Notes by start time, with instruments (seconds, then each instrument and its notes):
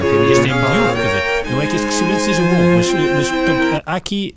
0.00 cello C#3, viola F4, violin G#4 C#5
0.48 cello C#4, viola G#4, violin C#5 F5
0.71 cello C4
0.95 cello A#3, viola A#4, violin G5
1.43 cello G#3, viola D#4, violin C5 G#5
2.37 cello F3, viola F4
2.84 cello C4, violin G5
3.30 viola E4
3.58 violin A#4